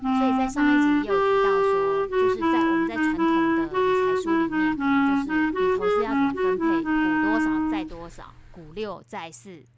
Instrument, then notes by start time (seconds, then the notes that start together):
clarinet
0.00 C4
0.53 D4
1.06 G4
2.09 F#4
2.38 E4
2.91 D#4
3.14 E4
3.71 F#4
4.22 E4
4.48 D#4
4.76 C#4
5.25 D#4
5.52 F#4
5.78 G#4
6.06 C#4
6.33 F#4
6.57 E4
6.82 D#4